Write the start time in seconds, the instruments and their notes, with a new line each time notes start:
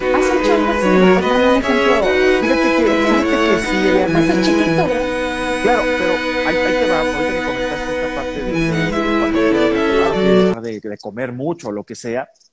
0.00 cello B3, viola D#4, violin F#4 B4
0.19 cello A#3
0.42 cello G#3, violin G#4
0.59 violin B4
0.78 cello F#3, viola F#4, violin C#5
1.01 violin A#4
1.19 cello B3, violin B4 D#5
1.41 viola B4
1.62 cello C#4, viola G#4, violin C#5 E5
2.01 cello D#4, viola F#4, violin B4 F#5
2.42 viola E4, cello E4, violin G#5
2.86 cello G#3, violin E5
3.20 cello A3, violin C#5 F#5
3.62 cello B3, viola D#4, violin B4
4.03 cello E3, viola E4, violin G#5
4.27 cello F#3
4.47 cello G#3
4.66 cello E3
4.85 cello B3, viola D#4, violin F#5
8.49 cello E3, viola E4, violin G#5
8.71 viola D#4, violin F#5
8.89 cello G#3, viola E4, violin E5
9.33 cello A3, violin A4 C#5
9.52 cello B3, violin D5
9.71 cello C#4, violin E5
9.91 viola F#4
10.04 viola G4
10.12 cello F#3, viola F#4, violin D5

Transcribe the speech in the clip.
¿Has hecho algo así? Dame un ejemplo. Fíjate que, fíjate que sí, Eliana. Puede ser chiquito, grande. Claro, pero ahí, te va, ahorita que comentaste esta parte de, cuando quieres dejar de tomar o quieres dejar de, comer mucho o lo que sea,